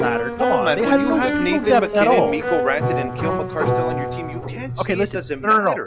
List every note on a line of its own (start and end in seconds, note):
0.00 0.40 A#3
0.40 0.80 B3
0.81 1.22 C#4
1.24 1.63 D4
1.63 2.01 G#3
2.01 2.41 A#3
2.42 2.80 B3
2.80 3.20 B2
3.21 3.61 F#3
3.64 4.44 B2